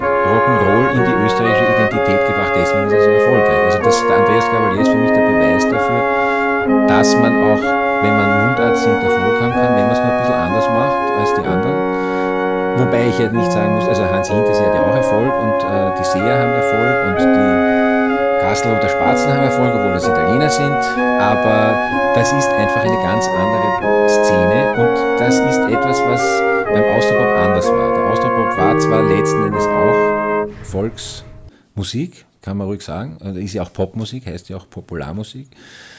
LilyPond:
<<
  \new Staff \with { instrumentName = "trumpet" } { \time 4/4 \tempo 4 = 63 cis''4. dis''8 f''4 dis''4 | cis''4 dis''4 f''4 dis''4 | f''4 fis''4 gis''2 | fis''2 gis''2~ |
gis''4 f''4 fis''4 f''4~ | f''4 fis''4 gis''2 | ais''4 gis''4 fis''4 f''4 | dis''4 cis''2 c''4 | }
  \new Staff \with { instrumentName = "horn" } { \time 4/4 gis'4 ais'8 c''8 cis''4 c''4 | ais'4 gis'2.~ | gis'4 ais'4 dis''4 cis''8 gis'8 | ais'2 cis''4 c''4 |
cis''2 dis''4 cis''4~ | cis''2 dis''4 cis''4~ | cis''4 c''4 ais'4 gis'8 ais'8 | c''2 ais'4 gis'4 | }
  \new Staff \with { instrumentName = "trombone" } { \time 4/4 f'4 fis'4 gis'4. fis'8 | f'4 dis'4 cis'4 gis4 | cis'4. fis'4. f'4 | cis'2 f'4 dis'4 |
f'8 fis'8 gis'2.~ | gis'4 fis'2 f'4 | fis'8 f'8 dis'4 cis'8 dis'8 f'8 g'8 | gis'8 fis'8 f'4 g'4 dis'4 | }
  \new Staff \with { instrumentName = "tuba" } { \time 4/4 cis'4 fis4 cis'4 gis4 | ais4 c'4 cis'4 c'4 | cis'4 ais4 b4 cis'4 | fis2 f8 fis8 gis8 cis'8~ |
cis'2 c'4 cis'4 | b4 ais4 b4 cis'4 | fis4 gis4 ais8 c'8 cis'4 | gis4 ais4 dis4 gis4 | }
>>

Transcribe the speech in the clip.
Rock'n'Roll in die österreichische Identität gebracht. Deswegen ist er so erfolgreich. Also das, der Andreas Gabalier ist für mich der Beweis dafür, dass man auch, wenn man Mundart singt, Erfolg haben kann, wenn man es nur ein bisschen anders macht als die anderen. Wobei ich ja nicht sagen muss, also Hansi Hintersee hat ja auch Erfolg und äh, die Seher haben Erfolg und die Kassel oder Spatzen haben Erfolg, obwohl das Italiener sind. Aber das ist einfach eine ganz andere Szene und das ist etwas, was beim Austropop anders war. Der Austropop war zwar letzten Endes auch Volksmusik, kann man ruhig sagen, ist ja auch Popmusik, heißt ja auch Popularmusik,